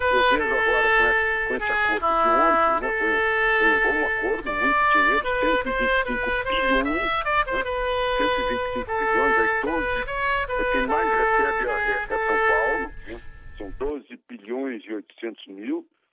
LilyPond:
\new Staff \with { instrumentName = "oboe" } { \time 4/4 \tempo 4 = 149 b'4 a'2. | gis'4 e'2 a'4~ | a'2. d''4~ | d''4 b'4 c''4 b'4 |
c''4 e''4 d''8 c''8 b'4~ | b'2 a'2 | b'4 cis''4 b'4 a'4~ | a'4 gis'4 a'2 | }